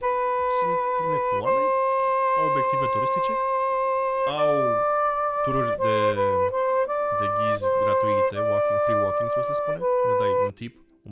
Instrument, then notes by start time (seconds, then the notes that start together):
saxophone
0.01 B4
1.43 C5
4.35 D5
5.78 C5
6.14 B4
6.50 C5
6.86 D5
7.60 C5
8.33 D5
9.78 B4